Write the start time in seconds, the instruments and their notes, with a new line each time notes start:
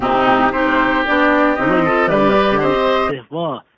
0.00 bassoon C3, clarinet C4, oboe D#4, flute G4
0.51 bassoon C4, clarinet D#4, oboe G4, flute C5
1.05 bassoon B3, clarinet D4, flute D5
1.55 bassoon C4, clarinet D#4, flute D#5
1.84 clarinet F4, oboe A4
2.08 bassoon G3, clarinet G4, oboe B4, flute D5
2.59 bassoon C4, oboe C5, flute D#5